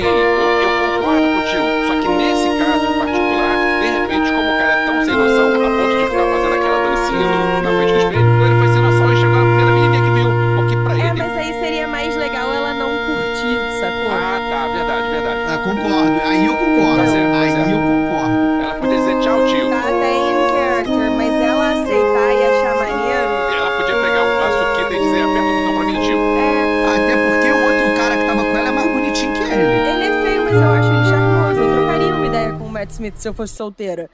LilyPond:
<<
  \new Staff \with { instrumentName = "oboe" } { \time 4/4 \tempo 4 = 59 d''4 g''4 ais''4 gis''4 | g''4 f''8 dis''8 cis''4 c''4 | ais'2. f''4~ | f''2.~ f''8 g''8~ |
g''2~ g''8 gis''4.~ | gis''2~ gis''8 f''4.~ | f''8 ais''4 gis''2~ gis''8~ | gis''4 g''4 f''4 dis''4 | }
  \new Staff \with { instrumentName = "violin" } { \time 4/4 ais'1~ | ais'4 c''4. ais'4 a'8 | f'2. ais'4~ | ais'1~ |
ais'2~ ais'8 c''4 cis''8~ | cis''8 dis''4 c''4 cis''4.~ | cis''4. c''2~ c''8~ | c''4 ais'8 gis'4 g'4. | }
  \new Staff \with { instrumentName = "saxophone" } { \time 4/4 f'4 dis'4 f'8 dis'8 f'4 | dis'4 c'4 f'4 fis'8 f'8 | d'1~ | d'2.~ d'8 dis'8~ |
dis'2.~ dis'8 f'8~ | f'8 dis'4 gis'2 ais'8~ | ais'8 dis'2.~ dis'8~ | dis'2 d'4 ais4 | }
  \new Staff \with { instrumentName = "tuba" } { \time 4/4 ais4 dis'4 d'2 | dis'4 a4 ais4 f4 | ais,2. ais4~ | ais2.~ ais8 dis'8~ |
dis'8 dis4 dis'4 c'4 ais8~ | ais8 c'4 gis4 cis'4 ais8 | gis8 g4 gis2~ gis8~ | gis4 ais4 ais,4 dis4 | }
>>